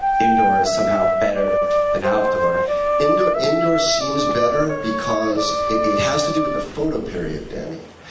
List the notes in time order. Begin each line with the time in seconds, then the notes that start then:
0.00 G5
0.65 E5
1.33 D5
2.02 C5
2.67 D5
3.34 E5
4.00 D5
4.68 C#5
5.35 D5